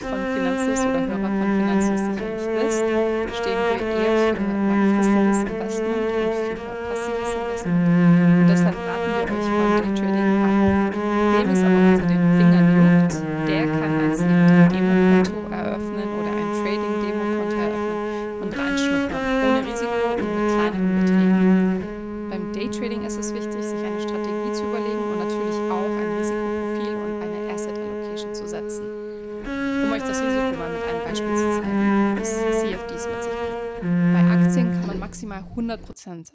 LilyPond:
\new Staff \with { instrumentName = "cello" } { \time 4/4 \tempo 4 = 55 c'4 g4 a4 ais8 a8 | g4 a4 ais4 f4 | ais8 gis8 g4 gis8 fis8 f4 | dis4 f8 fis8 gis2~ |
gis4 cis'8 c'8 ais8 gis8 fis4 | gis1~ | gis2. cis'8 c'8 | ais8 gis8 g8 a8 ais4 f4 | }